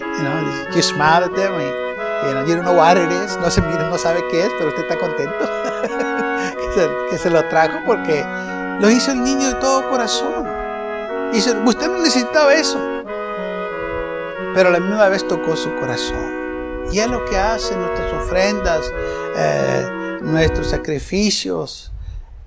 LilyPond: <<
  \new Staff \with { instrumentName = "clarinet" } { \time 4/4 \tempo 4 = 92 cis''2 dis''4 e''8. gis''16 | fis''4. e''8 dis''2 | e''4 fis''4 dis''4 gis''4 | fis''4. e''8 dis''2 |
e''2 dis''4 cis''4 | dis''4 cis''2 b'4~ | b'2 dis''4 e''4 | dis''4 cis''2 b'4 | }
  \new Staff \with { instrumentName = "trumpet" } { \time 4/4 gis'4 a'4 b'2 | cis''4 ais'4 b'2~ | b'4 cis''4 b'2~ | b'4 ais'4 fis'2 |
gis'4 fis'2. | b'2 ais'4 fis'4~ | fis'2 b'4 cis''4 | b'2 ais'4 fis'4 | }
  \new Staff \with { instrumentName = "clarinet" } { \time 4/4 e'4 fis'2 gis'4 | cis'4 fis'2. | gis'4 cis'4 fis'4 e'8 dis'8 | cis'8 b8 cis'4 b2~ |
b4 cis'4 b4 cis'4 | gis'2 fis'4 dis'4~ | dis'2 fis'2~ | fis'4 gis'4 fis'8 e'8 dis'4 | }
  \new Staff \with { instrumentName = "bassoon" } { \time 4/4 cis'4 fis4 b4 gis4 | ais4 fis4 b4. ais8 | gis4 ais4 b4 e4 | fis2 b,4 b8 ais8 |
gis4 ais4 b4 ais4 | gis8 fis8 e4 fis4 b,4~ | b,2 b4 ais4 | b4 e4 fis4 b,4 | }
>>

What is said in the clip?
you know, you smile at them, and, you, don't know what it is, no se mira, no sabe qué es, pero usted está contento que, se, lo trajo porque lo hizo el niño de todo corazón. Y usted no necesitaba eso, pero a la misma vez tocó su corazón. Y es lo que hace nuestras ofrendas, eh, nuestros sacrificios,